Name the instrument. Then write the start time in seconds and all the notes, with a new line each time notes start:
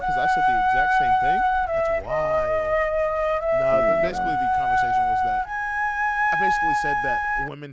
flute
0.00 F#5
1.66 E5
2.06 D#5
3.41 E5
4.12 F#5
5.45 G#5